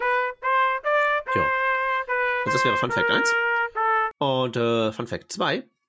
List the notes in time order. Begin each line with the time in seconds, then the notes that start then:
0.00 B4
0.42 C5
0.84 D5
1.26 C5
2.07 B4
2.46 C5
2.89 A#4
3.75 A4